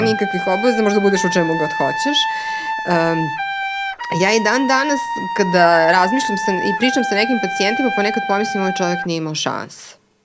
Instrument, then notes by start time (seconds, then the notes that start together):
trumpet
0.01 G5
1.14 A5
3.38 G5
3.99 A#5
5.71 A5
6.80 G5